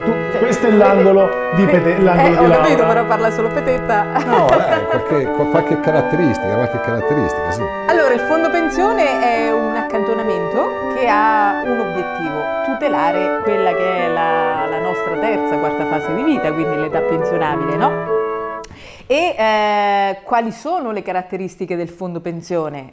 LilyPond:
<<
  \new Staff \with { instrumentName = "trumpet" } { \time 4/4 \tempo 4 = 103 e''2 dis''4 e''4~ | e''1~ | e''4 fis''4 g''2 | a''4 ais''4 g''4 a''4~ |
a''4 ais''2 a''4 | g''2 fis''4 e''4 | d''4 e''4 fis''2~ | fis''4 e''8 d''8 cis''8 d''8 cis''4 | }
  \new Staff \with { instrumentName = "horn" } { \time 4/4 b'1~ | b'1 | a'2 b'8 cis''8 d''4~ | d''2. e''4 |
d''1~ | d''4 e''4 d''4 cis''4 | b'4 a'2. | d''8 cis''8 b'8 a'8 gis'4 a'4 | }
  \new Staff \with { instrumentName = "trombone" } { \time 4/4 gis'2 fis'4 gis'4~ | gis'1 | e'4 d'2~ d'8 e'8 | fis'4 g'2. |
fis'4 g'2 fis'4 | g'8 fis'8 e'4 fis'8 a'4 g'8 | fis'4 e'4 d'4. e'8 | fis'4 b4 e'2 | }
  \new Staff \with { instrumentName = "tuba" } { \time 4/4 e8 fis8 gis8 a8 b4 e4~ | e1 | cis'4 d'4 b4 ais4 | a4 g8 a8 b4 c'4 |
d'4 g8 a8 b8 c'8 d'4 | b4 cis'4 d'4 a4 | b4 cis'4 d'4. cis'8 | b8 a8 gis8 fis8 e4 a4 | }
>>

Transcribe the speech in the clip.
Tu, Cioè, questo è vede- l'angolo di, que- Pete- l'angolo eh, di ho Laura. capito, però parla solo Petetta. No, dai, qualche, qualche caratteristica, qualche caratteristica, su. Allora, il fondo pensione è un accantonamento che ha un obiettivo, tutelare quella che è la, la nostra terza, quarta fase di vita, quindi l'età pensionabile, no? E eh, quali sono le caratteristiche del fondo pensione?